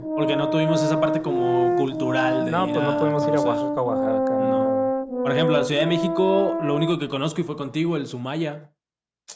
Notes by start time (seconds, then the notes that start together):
0.00 D#4
1.24 F4
1.89 D#4
2.55 D4
3.83 C4
5.08 B3
5.71 E4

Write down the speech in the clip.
Porque no tuvimos esa parte como cultural de No, ir pues no pudimos ir a. Oaxaca, Oaxaca, ni No. nada. Por ejemplo, la Ciudad de México, lo único que conozco y fue contigo, el Sumaya.